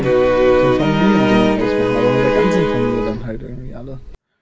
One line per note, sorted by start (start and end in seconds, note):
0.00 0.78 B2
0.00 3.13 D#4
0.00 0.80 F#4
0.00 0.78 B4
0.78 1.57 G3
0.78 1.58 A#4
0.78 1.56 D#5
1.57 3.13 G#3
1.57 3.14 G#4
1.57 3.15 B4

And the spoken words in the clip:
ein, so ein Familiending draus machen, aber mit der ganzen Familie dann halt irgendwie alle.